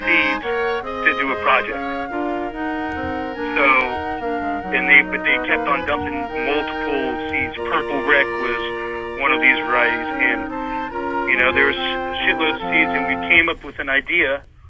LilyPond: <<
  \new Staff \with { instrumentName = "flute" } { \time 4/4 \tempo 4 = 143 gis''4 fis''4 dis''2 | f''2 fis''2 | gis''4 fis''4 f''4 fis''4 | dis''4 f''8 gis''8 fis''8 f''8 g''4~ |
g''2 ais''2~ | ais''2 g''2~ | g''4 a''4 ais''4 gis''4 | g''2 f''2 | }
  \new Staff \with { instrumentName = "oboe" } { \time 4/4 c''4 cis''4 dis''4 c''4 | cis''4 ais'2.~ | ais'1~ | ais'8 fis'8 b'4 ais'2~ |
ais'2 d''2~ | d''2 ais'2~ | ais'4 c''4 ais'4 c''4~ | c''4. ais'8 a'2 | }
  \new Staff \with { instrumentName = "clarinet" } { \time 4/4 dis'4 ais'4 gis'2~ | gis'4 f'4 dis'2 | d'4 dis'4 d'4 dis'4~ | dis'2 d'4 dis'4~ |
dis'2 f'2~ | f'2 dis'2~ | dis'2 f'2~ | f'4 e'4 c'2 | }
  \new Staff \with { instrumentName = "bassoon" } { \time 4/4 gis4 ais4 c'4 gis4 | cis'4 d'4 dis'4 c'4 | ais4 dis'4 ais8 gis8 fis4~ | fis8 b8 ais8 f8 ais4 dis4~ |
dis2 ais2~ | ais2 dis4 dis'4 | cis'4 c'4 cis'4 gis8 ais8 | c'4 c4 f2 | }
>>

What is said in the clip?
seeds to do a project." So, and they but they kept on dumping multiple seeds. Purple Wreck was one of these varieties, and you know there was shitloads of seeds, and we came up with an idea,